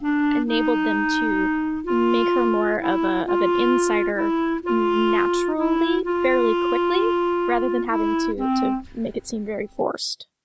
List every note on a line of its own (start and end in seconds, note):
0.00 0.45 D4
0.45 1.84 D#4
1.84 2.77 F4
2.79 3.25 E4
3.25 4.14 F4
4.14 4.60 E4
4.63 5.55 F4
5.55 6.02 E4
6.03 7.87 F4
7.87 8.34 E4
8.34 8.81 C4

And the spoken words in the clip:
enabled them to make her more of a, of an insider naturally, fairly quickly, rather than having to, to make it seem very forced.